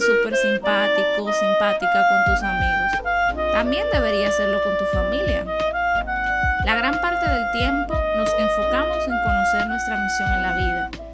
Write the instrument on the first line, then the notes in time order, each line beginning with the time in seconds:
clarinet
0.00 A#4
0.30 C5
0.63 D5
1.24 D#5
1.80 F5
2.40 G5
3.04 F5
3.34 D#5
3.64 D5
5.45 D#5
5.72 F5
6.06 F#5
6.69 F5
7.88 D#5
9.09 F5
9.67 F#5